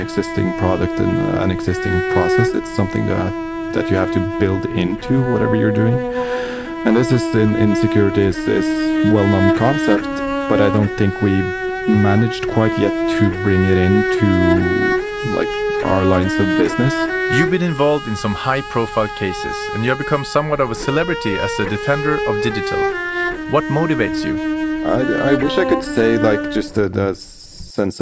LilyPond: \new Staff \with { instrumentName = "cello" } { \time 4/4 \tempo 4 = 72 e'2 fis'4 e'4~ | e'2 b2 | e'2 dis'4 e'8 dis'8 | cis'4 fis'2 e'4 |
fis'4 e'8 fis'8 gis'4 cis'8 dis'8 | e'8 fis'8 gis'2.~ | gis'4 ais'4 gis'4 g'8 f'8 | dis'2 d'8 c'8 d'4 | }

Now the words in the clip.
existing product and uh, an existing process. It's something that that you have to build into whatever you're doing. And this is in, in security is, is well-known concept, but I don't think we've managed quite yet to bring it into like our lines of business. You've been involved in some high profile cases and you have become somewhat of a celebrity as a defender of digital. What motivates you? I, I wish I could say like just a, a sense